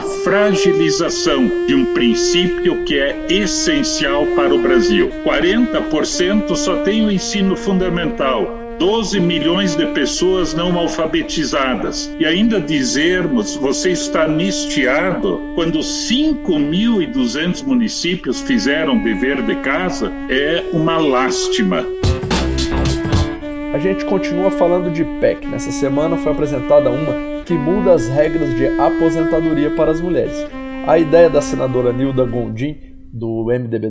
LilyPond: \new Staff \with { instrumentName = "viola" } { \time 4/4 \tempo 4 = 59 g'4 f'2 dis'4 | f'4 dis'4 d'4 ais4~ | ais4 d'4 dis'4 d'4~ | d'1~ |
d'2 cis'2 | fis'2 e'4 d'4~ | d'4 cis'4 d'4 b8 e'8~ | e'4.~ e'16 d'16 c'2 | }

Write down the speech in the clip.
fragilização de um princípio que é essencial para o Brasil. 40% só tem o ensino fundamental, 12 milhões de pessoas não alfabetizadas. E ainda dizermos, você está anistiado, quando 5.200 municípios fizeram dever de casa, é uma lástima. A gente continua falando de PEC. Nessa semana foi apresentada uma que muda as regras de aposentadoria para as mulheres. A ideia da senadora Nilda Gondim, do MDB